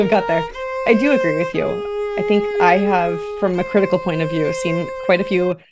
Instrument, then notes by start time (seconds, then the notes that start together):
violin
0.00 A#4
0.53 C5
1.53 G#4
3.54 C5